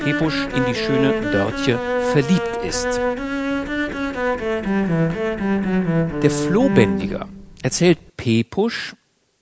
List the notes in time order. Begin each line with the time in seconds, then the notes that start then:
0.00 D4
0.25 C#4
0.51 B3
0.74 A3
1.22 D4
1.50 C#4
1.71 B3
2.18 A#3
2.71 B3
3.17 C#4
3.67 D4
3.92 C#4
4.14 B3
4.39 A3
4.65 G3
4.88 E3
5.14 A3
5.39 G3
5.64 F#3
5.85 E3
6.10 D3
6.59 G3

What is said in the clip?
Pepusch, in die schöne Dörtje verliebt ist. Der Flohbändiger erzählt Pepusch